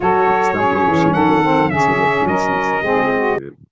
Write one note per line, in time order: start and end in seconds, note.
0.00 0.86 F#3
0.00 0.55 F#4
0.00 0.54 A4
0.00 1.13 C#5
0.54 1.42 C#4
0.54 1.10 G#4
0.86 1.14 E3
1.13 1.70 D#3
1.13 1.70 A4
1.13 1.69 F#5
1.42 1.70 C4
1.69 2.24 C#3
1.69 2.81 C#4
1.69 2.26 G#4
1.69 2.26 E5
2.24 2.80 F#3
2.24 2.84 A#4
2.24 3.38 D#5
2.81 3.38 G#3
2.81 3.38 C4
2.81 3.12 G#4
3.15 3.38 F#4